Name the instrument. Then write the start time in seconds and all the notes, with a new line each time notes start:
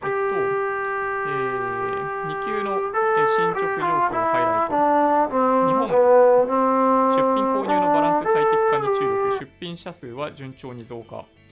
trombone
0.02 G4
2.93 A4
3.55 G4
3.81 F4
4.11 E4
4.70 D4
5.29 C4
5.89 B3
6.47 C4
7.67 D4
8.24 A4
8.83 G4